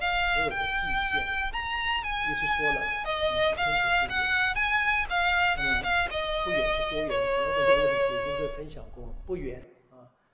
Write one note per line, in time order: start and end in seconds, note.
0.00 0.50 F5
0.50 1.52 G5
1.52 2.03 A#5
2.03 3.04 G#5
3.04 3.55 D#5
3.57 4.07 F5
4.09 4.55 F#5
4.55 5.05 G#5
5.09 5.57 F5
5.57 5.82 F#5
5.83 6.08 F5
6.10 7.09 D#5
7.09 8.62 C#5